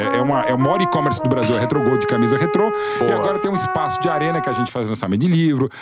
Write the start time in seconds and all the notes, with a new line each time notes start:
0.00 C#4
0.30 D#4
0.59 F4
1.17 D#4
1.73 G#4
3.53 F#4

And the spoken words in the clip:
É, é uma, é o maior e-commerce do Brasil, é Retrogol de camisa retrô. Boa. E agora tem um espaço de arena que a gente faz lançamento de livro.